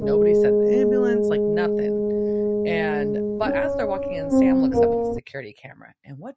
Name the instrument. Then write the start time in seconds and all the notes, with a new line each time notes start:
tuba
0.00 G#3
3.44 C#4
4.30 C4
4.73 A#3